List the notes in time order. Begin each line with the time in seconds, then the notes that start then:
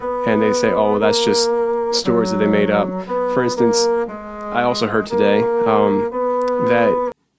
0.00 B3
0.99 A#3
2.04 F#3
3.06 B3
3.55 A#3
4.07 G#3
5.08 A#3
6.10 B3